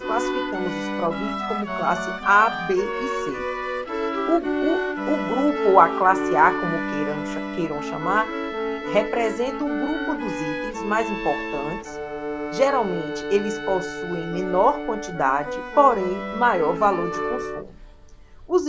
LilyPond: <<
  \new Staff \with { instrumentName = "oboe" } { \time 4/4 \tempo 4 = 109 b'4 fis''4 e''4 fis''4 | g''4 cis''4 d''4 e''4 | fis''4 e''2 d''4~ | d''4 e''2.~ |
e''4. fis''4 gis''4 a''8~ | a''4. fis''2~ fis''8~ | fis''1~ | fis''4 e''4. d''4. | }
  \new Staff \with { instrumentName = "viola" } { \time 4/4 fis'4 b'4 e''4 cis''8 d''8~ | d''4 cis''4 b'4 a'8 g'8 | fis'4 b'4 a'8 g'8 fis'4 | b'2 a'2~ |
a'2~ a'8 b'4 cis''8~ | cis''4. a'2~ a'8~ | a'1 | b'2 a'2 | }
  \new Staff \with { instrumentName = "clarinet" } { \time 4/4 d'2 cis'8 b8 a4 | b4 fis'2 e'4 | d'2 cis'4 d'4~ | d'2 cis'8 d'8 e'8 cis'8 |
d'8 e'8 cis'8 d'2 e'8~ | e'4. d'2~ d'8~ | d'1~ | d'2 cis'4 fis'4 | }
  \new Staff \with { instrumentName = "bassoon" } { \time 4/4 b4 g2 fis4 | gis4 ais4 b4 cis'4 | d'4 g4 a4 d4 | g2 a8 b8 cis'8 a8 |
b8 cis'8 a8 d'8 cis'8 b4 a8~ | a4. d2~ d8~ | d2 d'4. cis'8 | b8 a8 g4 a4 d4 | }
>>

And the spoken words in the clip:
classificamos os produtos como classe A, B e C. O, o, o grupo, ou a classe A, como queiram, queiram chamar, representa o grupo dos itens mais importantes. Geralmente, eles possuem menor quantidade, porém maior valor de consumo. Os